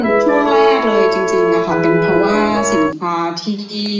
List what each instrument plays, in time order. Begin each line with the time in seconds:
0.00 tuba G#3, trombone E4, horn B4, trumpet E5
0.27 trumpet D5
0.43 tuba A3, horn A4, trumpet C#5
1.67 tuba E3, horn G#4, trumpet B4
2.12 tuba E4
2.30 tuba D4
2.52 tuba C#4, horn A#4, trumpet C#5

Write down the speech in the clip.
ช่วงแรกเลยจริงๆอะค่ะเป็นเพราะว่าสินค้าที่